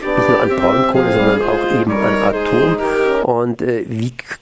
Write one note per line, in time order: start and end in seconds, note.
0.00 0.48 B3
0.00 0.47 D4
0.00 0.93 G4
0.00 0.47 D5
0.48 0.93 C4
0.48 1.40 C4
0.48 0.95 E5
0.93 1.16 F3
0.93 1.86 G#4
0.93 1.39 F5
1.17 1.39 G3
1.39 1.86 G#3
1.39 1.86 F4
1.39 1.86 C5
1.86 2.32 G3
1.86 3.03 D#4
1.86 2.33 A#4
1.86 2.31 C#5
2.31 2.80 G#3
2.31 2.79 G#4
2.31 2.78 C5
2.78 3.24 D#3
2.78 3.24 G4
2.78 3.24 A#4
3.03 3.24 C#4